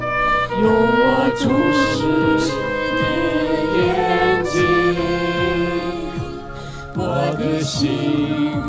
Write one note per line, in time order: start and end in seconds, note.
0.00 0.49 D5
0.49 1.47 A#4
1.47 1.96 C5
1.98 2.47 A#4
2.47 3.45 C5
3.46 3.95 A#4
3.96 4.44 A4
4.44 4.93 D5
4.95 5.93 C5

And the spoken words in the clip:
用我注的心